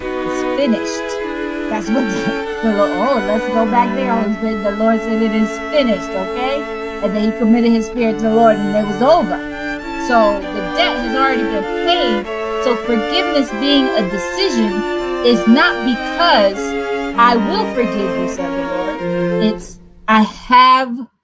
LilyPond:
<<
  \new Staff \with { instrumentName = "violin" } { \time 4/4 \tempo 4 = 98 b'2. g''4 | fis''2 e''2~ | e''1~ | e''4 fis''2~ fis''8 g''8 |
a''4 g''2 f''4 | e''4 f''4 g''4 a''4~ | a''4 g''2 f''4 | dis''2 cis''4 c''4 | }
  \new Staff \with { instrumentName = "violin" } { \time 4/4 fis'4 gis'2 a'4~ | a'4 b'2 a'4~ | a'1~ | a'1~ |
a'4 d''4 a'4. b'8 | cis''4 d''4 c''2 | d''2 dis''4 gis'4 | ais'4 c''4 ais'4. a'8 | }
  \new Staff \with { instrumentName = "viola" } { \time 4/4 dis'4 e'2. | d'2. cis'4~ | cis'1~ | cis'4 d'2. |
e'4 d'4 e'4 f'4 | a'2 g'4 f'4~ | f'2 dis'4 cis'4~ | cis'4 c'4 cis'8 dis'8 f'4 | }
  \new Staff \with { instrumentName = "cello" } { \time 4/4 b4 e'4 d'4 cis'4 | d'4 b4 g4 a4~ | a1~ | a4 d2 d'4 |
cis'4 b4 cis'4 d'4 | a4 d'4 e'4 f'8 e'8 | d'8 c'8 ais4 c'4 cis'4 | g4 a4 ais4 f4 | }
>>